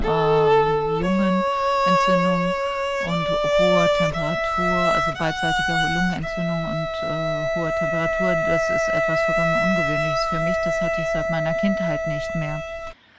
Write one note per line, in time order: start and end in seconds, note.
0.03 1.02 A4
1.02 3.08 C#5
3.08 4.11 D5
4.13 5.14 E5
5.14 6.18 F#5
6.22 12.93 E5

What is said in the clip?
äh, Lungenentzündung und hoher Temperatur, also beidseitiger Lungenentzündung und äh, hoher Temperatur. Das ist etwas vollkommen Ungewöhnliches für mich. Das hatte ich seit meiner Kindheit nicht mehr.